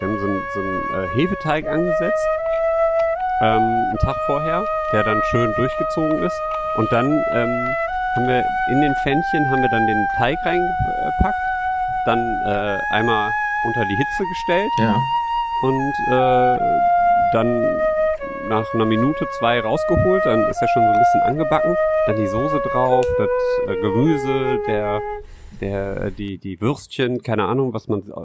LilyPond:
\new Staff \with { instrumentName = "flute" } { \time 4/4 \tempo 4 = 76 cis''2 dis''4 e''4 | fis''4 dis''2.~ | dis''4 e''4 fis''4. g''8~ | g''4 fis''2. |
gis''2 ais''2 | gis''8 fis''8 f''4 dis''4 cis''4~ | cis''4 dis''4 f''4 dis''4 | cis''4 b'4 ais'8 gis'4. | }